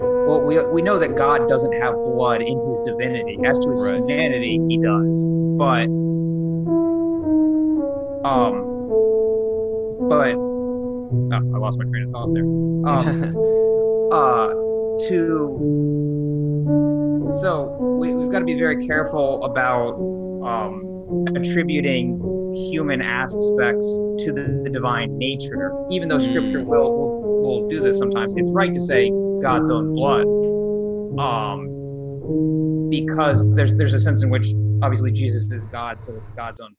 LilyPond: \new Staff \with { instrumentName = "tuba" } { \time 4/4 \tempo 4 = 54 b4 ais2 b4 | e2 e'8 dis'8 cis'8 b8 | a4 b4 b,4 e4 | a2 d4 d'8 cis'8 |
b4 cis'4 fis4 f4 | fis4 gis4 cis4 cis'8 c'8 | ais8 gis8 g8 f8 g8 dis8 gis4 | cis4 dis4 gis,2 | }